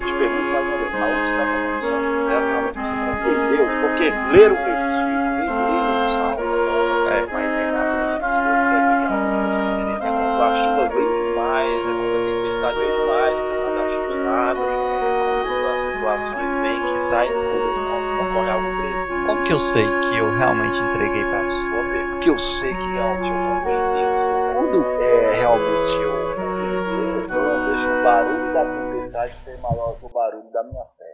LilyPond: <<
  \new Staff \with { instrumentName = "flute" } { \time 4/4 \tempo 4 = 66 cis''4 c''4 cis''4 dis''4~ | dis''4 f''2 cis''4 | dis''4 f''4 dis''4 f''4 | cis''2 dis''2 |
fis''4 gis''2 ais''4~ | ais''4 gis''2.~ | gis''4 ais''8 gis''8 fis''4 dis''4 | cis''2 b'2 | }
  \new Staff \with { instrumentName = "oboe" } { \time 4/4 gis'2~ gis'8 g'8 gis'4~ | gis'2 c''4 ais'4 | gis'8 fis'8 f'4 ais'4 c''4 | ais'1 |
dis''2 cis''2~ | cis''1~ | cis''2.~ cis''8 b'8~ | b'4 ais'4 fis'2 | }
  \new Staff \with { instrumentName = "clarinet" } { \time 4/4 f'4 dis'4 cis'4 c'8 cis'8 | dis'8 c'8 cis'4 c'4 f'4 | dis'4 cis'2 c'4 | f'2 fis'2~ |
fis'2 f'4 fis'4~ | fis'4 f'2.~ | f'4 fis'8 f'8 fis'4. gis'16 a'16 | gis'4 fis'8 e'8 dis'2 | }
  \new Staff \with { instrumentName = "bassoon" } { \time 4/4 cis4 gis4 ais4 gis8 ais8 | c'8 gis8 cis'4 a4 ais4 | c'4 cis'4 g4 a4 | ais4 ais,4 dis4 dis'8 cis'8 |
b8 ais8 b8 gis8 cis'8 b8 ais8 gis8 | fis4 cis'2.~ | cis'4 fis4 ais4 b4 | e4 fis4 b,2 | }
>>